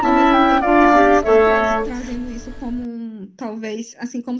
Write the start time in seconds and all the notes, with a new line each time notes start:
0.00 C#4 E4 E5 A5
0.32 G5
0.60 D4 F4 D5 F5
0.94 G4
1.22 A3 A4 C#5 E5